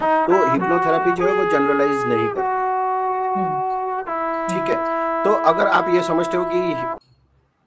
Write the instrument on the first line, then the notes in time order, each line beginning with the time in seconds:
trombone
0.00 D#4
0.30 E4
0.60 F#4
1.19 G#4
2.36 F#4
4.06 E4